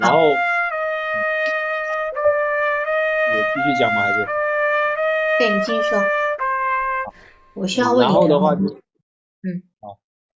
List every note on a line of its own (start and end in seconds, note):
0.00 0.70 F5
0.70 2.11 D#5
2.15 2.85 D5
2.85 3.55 D#5
3.55 4.26 F5
4.26 4.96 D5
4.96 5.66 D#5
5.67 6.38 D5
6.39 7.09 C5